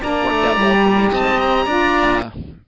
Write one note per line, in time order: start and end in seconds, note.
0.00 0.30 A#3
0.00 0.55 D4
0.00 1.11 D5
0.00 1.13 A#5
0.30 0.56 A3
0.56 1.11 G3
0.56 1.67 G4
1.12 1.66 C4
1.12 1.65 D#5
1.12 1.39 A5
1.39 2.22 A#5
1.65 2.21 D4
1.65 2.22 F4
1.65 2.21 D5